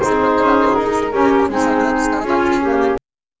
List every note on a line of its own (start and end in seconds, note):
0.00 0.40 C4
0.00 1.11 D#4
0.00 1.12 G#4
0.00 0.74 C5
0.40 0.77 C#4
0.74 1.12 D#4
0.74 1.48 A#4
1.12 1.49 C#4
1.12 1.48 C#4
1.12 1.49 G4
1.48 2.23 G#3
1.48 2.23 C4
1.48 2.24 D#4
1.48 2.97 G#4
2.23 2.97 C#4
2.23 2.61 C#4
2.23 2.61 F4
2.61 2.98 A#3
2.61 2.98 G4